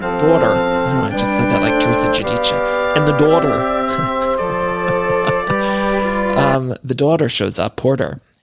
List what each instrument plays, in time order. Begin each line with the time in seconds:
0.00 bassoon F3, cello C4, saxophone A4, oboe F5
1.09 bassoon G3, cello D4, saxophone B4, oboe G5
1.64 bassoon A3, saxophone C5
2.20 bassoon B3, cello G4, saxophone D5, oboe F5
3.28 bassoon C4, oboe E5
3.85 saxophone C5
4.37 bassoon F3, cello A4, oboe D5
5.46 bassoon G3, cello G4, saxophone B4
6.03 cello F4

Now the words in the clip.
daughter, I don't know, I just said that like Teresa Giudice, and the daughter, um, the daughter shows up, Porter,